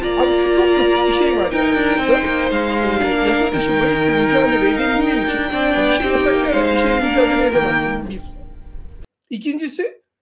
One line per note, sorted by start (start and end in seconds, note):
0.00 1.52 A#3
0.00 1.49 F4
0.00 1.51 D5
0.00 1.50 A#5
1.49 2.99 D#4
1.49 1.74 D#4
1.49 2.01 A#4
1.49 2.50 G5
1.74 1.97 D4
1.97 2.22 C4
1.97 3.02 C5
2.25 2.50 A#3
2.50 3.00 G#3
2.50 3.51 F5
2.99 3.52 A#3
2.99 3.49 D4
2.99 5.50 A#4
3.52 4.49 D#3
3.52 5.49 D#4
3.52 4.77 G5
4.49 5.24 D#4
4.77 5.00 F5
5.00 6.50 G5
5.26 5.51 D4
5.49 5.74 C4
5.49 5.99 D4
5.49 6.00 D5
5.74 5.99 B3
6.02 6.27 C4
6.02 6.99 D#4
6.02 6.51 G4
6.28 6.53 A#3
6.51 7.00 G#3
6.51 7.01 C5
6.51 7.51 F5
6.99 7.50 A#3
6.99 7.49 D4
6.99 8.02 A#4
7.52 8.04 D#3
7.52 8.03 A#3
7.52 8.02 G5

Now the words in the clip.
Abi şu çok basit bir şey var yani burada. Ee, yasa dışı bahisle mücadele edebilmen için yani bir şey yasaklayarak bir şeyle mücadele edemezsin. Bu bir. İkincisi